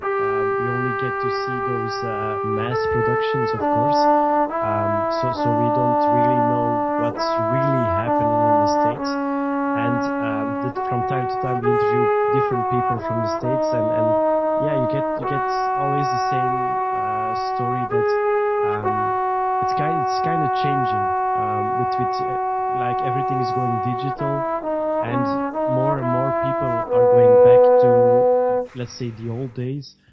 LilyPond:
\new Staff \with { instrumentName = "trombone" } { \time 4/4 \tempo 4 = 67 g'2. a'4 | d'4 e'4 d'2 | e'4 d'4 cis'2 | fis'4 gis'4 fis'8 e'8 dis'4~ |
dis'4 fis'2. | gis'4 fis'2.~ | fis'2. e'8 dis'8 | cis'8 dis'8 e'4 b2 | }